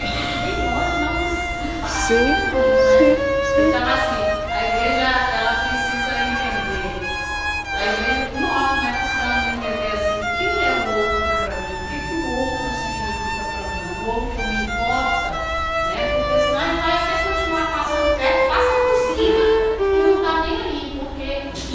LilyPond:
\new Staff \with { instrumentName = "violin" } { \time 4/4 \tempo 4 = 94 f''2. g''4 | c''4 cis''4 dis''4 f''4 | g''2. gis''4 | g''4 gis''4 g''4 dis''4 |
f''4 e''4 a''2~ | a''2~ a''8 g''8 f''4 | e''4 d''4 e''2 | d''8 c''8 b'4 a'4 g'4 | }